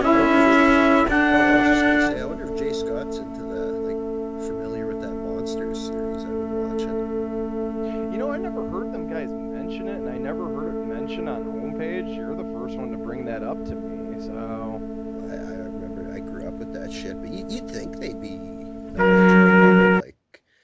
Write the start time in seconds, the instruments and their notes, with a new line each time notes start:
0.00 cello C#4, saxophone E4, trumpet A4 E5
1.08 cello D4, saxophone D4, trumpet F#5
2.12 cello A3, saxophone C#4, trumpet E5
18.96 cello F#3, trumpet A#4